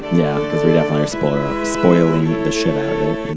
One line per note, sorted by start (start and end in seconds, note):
0.00 1.11 D3
0.00 1.13 A3
0.00 1.11 A4
0.00 1.11 D5
1.11 2.23 G#3
1.11 3.33 E4
1.11 2.22 B4
1.11 2.22 E5
2.24 3.33 A3
2.24 3.33 A4
2.24 3.33 C#5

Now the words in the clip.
yeah, because we definitely are spoil- spoiling the shit out of it in